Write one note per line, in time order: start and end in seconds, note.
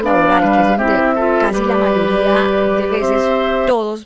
0.00 0.37 B3
0.00 0.76 D4
0.00 0.41 D5
0.00 0.77 F5
0.41 0.76 G3
0.41 0.77 B4
0.76 1.50 C4
0.76 1.17 E4
0.76 1.14 G4
0.76 1.51 E5
1.15 1.50 F4
1.15 1.52 A4
1.50 2.98 G3
1.50 3.71 G4
1.50 3.00 B4
1.50 2.99 D5
2.99 3.71 C4
2.99 3.71 C5
2.99 3.71 E5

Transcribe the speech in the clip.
laboral, que es donde casi la mayoría de veces todos